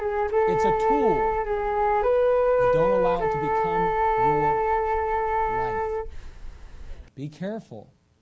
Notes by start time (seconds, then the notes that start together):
0.00 G#4
0.31 A4
1.45 G#4
2.02 B4
3.19 A4